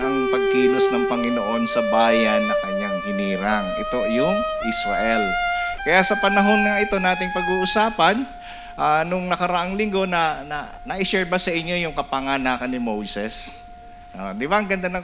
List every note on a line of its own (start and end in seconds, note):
0.00 1.14 G4
1.14 3.45 D5
3.47 4.61 D#5
4.61 5.76 F5
5.77 6.92 G5
6.94 8.08 G#5
8.08 14.99 F5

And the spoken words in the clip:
ang pagkilos ng Panginoon sa bayan na kanyang hinirang. Ito yung Israel. Kaya sa panahon nga ito nating pag-uusapan, ah, nung nakaraang linggo na, na na-share ba sa inyo yung kapanganakan ni Moses? Ah, di ba ang ganda ng